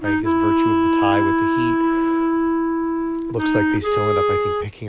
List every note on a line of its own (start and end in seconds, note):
0.00 0.22 D#4
0.22 3.36 E4
3.36 3.79 D#4
3.81 4.65 G#4